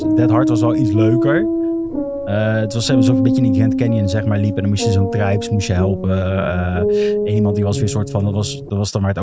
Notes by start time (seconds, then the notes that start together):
0.00 D#4
0.93 E4
1.93 C#4
2.88 C4
3.84 C#4
4.79 A#3
5.77 F#3
6.75 G#3
7.71 C#3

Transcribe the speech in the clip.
Dead Heart was wel iets leuker. Eh, het was alsof je een beetje in die Grand Canyon zeg maar liep. En dan moest je zo'n tribes moest je helpen. Eh Eén iemand die was weer een soort van, dat was, dat was dan waar het